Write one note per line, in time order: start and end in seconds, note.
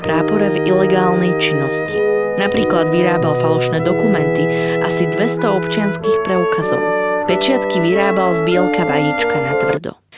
0.00 1.87 D#3
0.00 1.89 A#3
0.00 1.89 G4
0.00 3.78 D#5
1.87 2.50 G#3
1.87 5.39 B3
1.87 2.52 G#4
2.52 3.19 D#3
2.52 2.83 F#4
2.83 3.14 E4
3.17 3.82 B2
3.17 3.79 F#4
3.78 5.99 E3
3.78 5.98 G#4
3.78 5.36 E5
5.37 6.64 E4
5.37 6.00 B4
5.98 6.60 A3
5.98 7.25 A4
5.98 6.61 C#5
6.60 7.23 F#3
6.60 7.91 D4
6.60 7.24 D5
7.27 7.88 G3
7.27 7.90 B4
7.27 8.50 E5
7.88 8.51 A3
7.88 8.54 C#4
7.88 9.15 A4
8.50 8.84 D4
8.50 9.77 D4
8.50 9.77 F5
8.85 9.16 C4
9.15 9.47 A#3
9.15 9.47 A#4
9.48 9.77 A3
9.48 9.77 C5